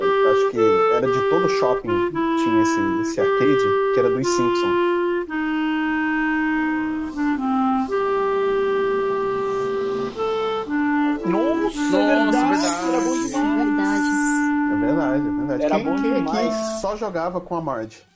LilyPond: \new Staff \with { instrumentName = "clarinet" } { \time 4/4 \tempo 4 = 114 g'4 a'4 g'4. f'8 | e'2 g'2 | f'2 dis'2~ | dis'4. d'8 c'4 g'4~ |
g'2.~ g'16 a'8.~ | a'16 d'4 e'4 d'4.~ d'16~ | d'16 e'4 d'2~ d'8.~ | d'2 cis'4 a4 | }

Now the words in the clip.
acho que era de todo shopping tinha esse, esse arcade, que era dos Simpsons. Nossa, Nossa, é verdade, verdade. era bom demais. Verdade. É verdade, é verdade. Era quem, bom quem demais. aqui só jogava com a Marge?